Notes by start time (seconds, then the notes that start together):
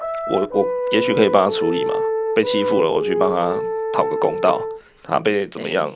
0.00 E5
0.50 B4
1.46 A4
2.41 B4
2.92 G#4
3.38 A4